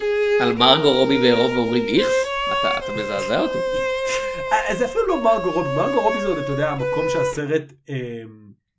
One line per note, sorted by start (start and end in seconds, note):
0.00 0.56 G#4
0.56 1.97 A#4
1.97 2.24 C5
2.24 2.80 C#5
2.80 5.06 C5
5.09 6.78 C#5
6.78 7.35 B4